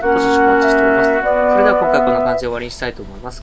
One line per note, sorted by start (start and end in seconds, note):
0.00 1.21 A#3
0.00 1.22 C#4
0.00 2.40 F#4
0.00 0.62 F#5
0.62 1.22 E5
1.21 2.41 B3
1.21 2.42 B3
1.21 1.82 D5
1.82 2.42 E5